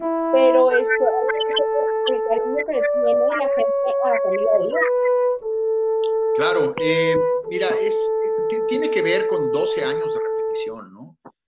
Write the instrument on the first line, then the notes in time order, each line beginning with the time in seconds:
horn
0.00 E4
0.67 A4
2.72 D5
3.38 C#5
4.70 B4
5.41 A4
6.75 B4
7.44 A4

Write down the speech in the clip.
Pero es el cariño que le tiene la gente a la familia de ellos. Claro, eh, mira, es, eh, tiene que ver con 12 años de repetición, ¿no?